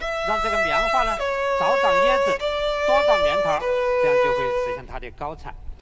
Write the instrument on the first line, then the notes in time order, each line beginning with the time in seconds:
violin
0.00 E5
1.19 C#5
2.39 D5
3.60 B4